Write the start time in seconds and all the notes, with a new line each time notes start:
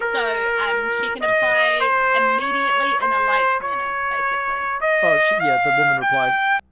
0.00 A#4
1.20 D#5
1.80 C5
2.40 C#5
3.01 C5
3.61 C#5
4.80 D#5
5.40 F5
6.01 G5